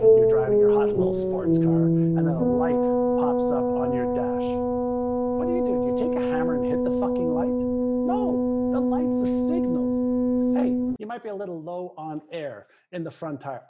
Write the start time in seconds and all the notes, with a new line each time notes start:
0.00 A3
0.45 G#3
0.96 F#3
1.42 E3
2.38 B3